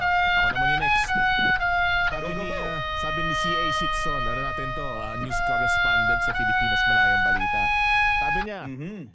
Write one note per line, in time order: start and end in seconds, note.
0.00 0.53 F5
0.54 0.80 F#5
0.80 1.07 G#5
1.07 1.59 F#5
1.59 2.11 F5
2.11 5.26 D#5
5.29 6.33 F5
6.33 7.39 F#5
7.39 8.44 G#5